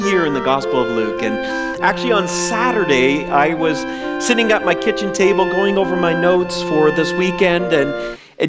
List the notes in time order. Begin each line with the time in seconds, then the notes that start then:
0.00 G3 G4 A#4 D5
0.33 E5
0.55 A3 F4 C5 F5
1.17 C4 G5
1.45 E4
1.77 F3 F4 A5
3.56 C4 E4 G5
3.99 D4 F4
4.33 B4
4.58 E4 G4 C5
5.16 F4 A5
5.80 C4 E4 G5
6.38 F3 F4 A5
7.55 A#3 D5 F5